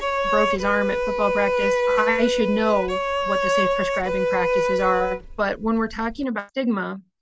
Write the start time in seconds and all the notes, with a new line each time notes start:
0.00 C#5
0.58 B4
2.88 C#5
4.04 B4